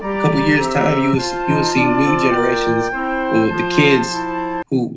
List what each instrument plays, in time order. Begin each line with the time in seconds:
0.00 bassoon G3, clarinet G4, oboe D5, flute A#5
0.57 bassoon C4, oboe E5
1.14 bassoon F4, clarinet F4, oboe C5, flute A5
1.47 bassoon D#4
1.75 bassoon D4, oboe D5
2.03 bassoon C4
2.30 bassoon A#3, flute G5
2.91 bassoon C4, clarinet E4, oboe C5
3.48 bassoon F3, clarinet F4, flute A5
4.10 clarinet E4